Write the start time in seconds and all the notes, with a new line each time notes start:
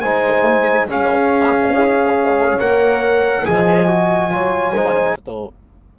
0.00 G#3 D#4 C5 G#5
0.88 C#4 G#4 F5
1.74 G#4 C#5
2.59 A#3 A#4 F#5
3.44 F3 G#4 D#5 G#5
3.87 F#4
4.30 F#3 F4 C#5
4.71 G#3 D#4 C5